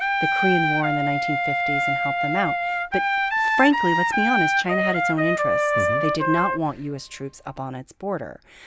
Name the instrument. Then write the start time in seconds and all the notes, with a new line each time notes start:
trumpet
0.00 G5
0.82 F5
2.91 G5
3.30 A5
3.72 A#5
4.11 G5
4.68 D#5
4.94 F5
5.17 D#5
5.38 D5
6.19 C5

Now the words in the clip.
the Korean War in the 1950s and helped them out. But frankly, let's be honest, China had its own interests. Mm-hmm. They did not want U.S. troops up on its border.